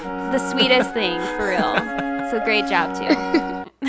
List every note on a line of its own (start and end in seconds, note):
0.00 0.93 F#3
0.00 0.93 C#4
0.00 0.91 A#4
0.00 1.84 F#5
0.91 1.83 B3
0.91 1.84 D#4
0.91 2.73 G#4
1.83 2.74 C#4
1.83 3.64 C#4
1.83 2.76 F5
2.75 3.64 F#3
2.75 3.64 A#4
2.75 3.64 F#5